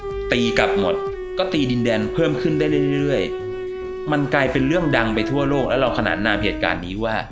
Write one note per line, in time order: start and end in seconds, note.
0.00 1.13 G4
1.13 4.52 F#4
4.55 5.67 E4
5.67 6.79 D#4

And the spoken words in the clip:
ตีกลับหมดก็ตีดินแดนเพิ่มขึ้นได้เรื่อยๆ มันกลายเป็นเรื่องดังไปทั่วโลก แล้วเราขนานนามเหตุการณ์นี้ว่า